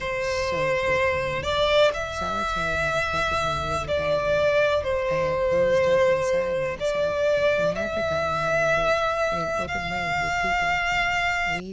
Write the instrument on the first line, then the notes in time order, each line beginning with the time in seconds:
violin
0.00 C5
1.43 D5
1.94 E5
3.87 D5
4.83 C5
6.79 D5
7.75 E5
9.67 F5